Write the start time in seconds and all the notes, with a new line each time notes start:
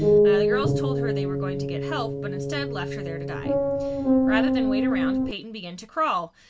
0.00 G#3
0.64 C#3
3.45 C#4
4.04 C4